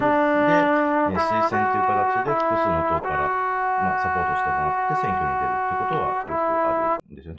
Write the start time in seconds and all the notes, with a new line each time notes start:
0.00 D4
1.15 E4
1.52 F#4
2.26 E4
3.03 F#4
6.27 E4